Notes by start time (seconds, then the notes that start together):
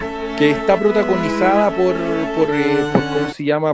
0.00 A3 C#4 A4 E5
0.83 G#3 B3 B4
1.25 E4
1.65 A3 C#4 A4
2.48 D3 D4 F#5
2.90 C#4